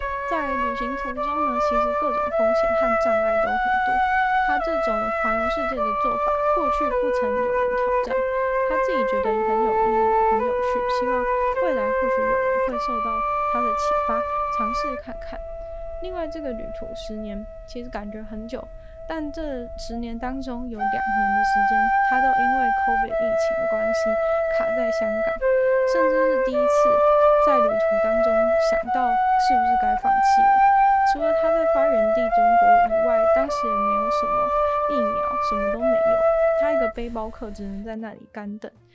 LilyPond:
\new Staff \with { instrumentName = "flute" } { \time 4/4 \tempo 4 = 52 cis''4 d''4 e''4 fis''4 | e''4 d''4 b'4 c''4 | a'4 b'4 c''4 d''4~ | d''4 e''2.~ |
e''2 g''2 | e''2 c''4 d''4 | e''4 fis''4 g''4 e''4 | f''8 e''8 d''2 e''4 | }